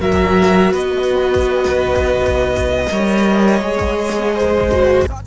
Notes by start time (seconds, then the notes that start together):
0.00 F#3 F#4 A#4 E5
0.71 B3 B4 D#5
2.88 G3 A#4 C#5
3.60 G#3 G#4
4.35 C5
4.70 F#4